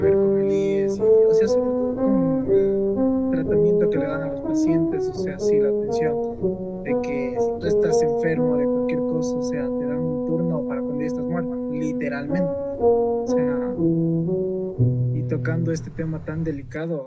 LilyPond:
\new Staff \with { instrumentName = "tuba" } { \time 4/4 \tempo 4 = 122 g2 a4 b4 | c'4 g4 c'4 gis4 | cis'4 dis'8 e'8 fis'8 fis8 gis4 | ais4 fis4 b4 ais8 gis8 |
ais4 b2.~ | b1~ | b4 cis'4 ais4 b4 | e4 fis4 b,2 | }